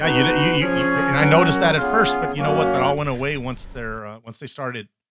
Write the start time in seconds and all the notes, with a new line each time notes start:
0.00 B2 D#4 F#4 B4
0.57 F3 C#4 G#4 C#5
1.16 F#3 F#4 B4
1.51 A#4
1.75 C#3 B3 F4 G#4
2.36 F#2 A#3 C#4 F#4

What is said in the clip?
yeah. You, you, you, you, and I noticed that at first, but you know what? That all went away once they're uh, once they started